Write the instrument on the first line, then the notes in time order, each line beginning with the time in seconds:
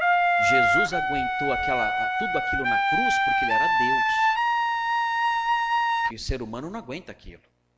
trumpet
0.00 F5
0.91 F#5
2.64 G5
3.49 A5
4.36 A#5